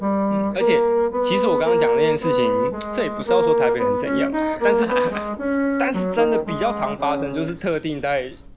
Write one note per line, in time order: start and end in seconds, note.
0.00 0.54 G3
0.58 1.11 A#3
1.11 1.63 B3
1.63 2.17 A#3
2.20 2.71 B3
2.71 3.24 G#3
3.26 3.77 A#3
3.77 4.03 B3
4.03 4.30 C#4
4.32 4.59 D#4
4.59 4.86 A#3
4.87 5.09 B3
5.09 5.36 G#3
5.37 5.91 C#4
5.93 6.16 F#3
6.16 6.42 D#3
6.46 6.97 G#3
6.97 7.50 C#3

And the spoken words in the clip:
嗯，而且其实我刚刚讲那件事情，这也不是要说台北人怎样啦， 但是但是真的比较常发生，就是特定在